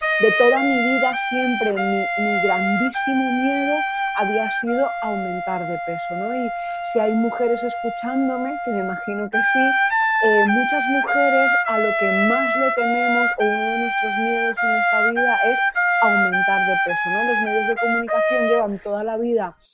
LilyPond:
\new Staff \with { instrumentName = "trumpet" } { \time 4/4 \tempo 4 = 103 dis''4 f''4 g''4 f''4~ | f''4 g''2. | f''1~ | f''1 |
g''4 a''4 g''4 f''4 | e''2 f''4 g''4~ | g''4 f''4 g''4 f''4 | g''4 gis''4 g''8 f''8 dis''4 | }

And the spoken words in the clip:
De toda mi vida siempre mi, grandísimo miedo había sido aumentar de peso, ¿no? Y si hay mujeres escuchándome, que me imagino que sí, eh, muchas mujeres a lo que más le tememos o uno de nuestros miedos en esta vida es aumentar de peso, ¿no? Los medios de comunicación llevan toda la vida